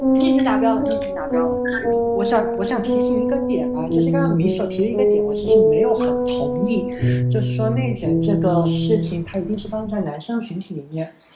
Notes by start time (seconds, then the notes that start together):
0.00 C4
0.79 C#4
1.30 B3
1.83 A#3
2.85 B3
3.89 E3
4.41 F#3
4.92 G#3
5.46 A3
5.97 B3
7.01 B2
8.03 E3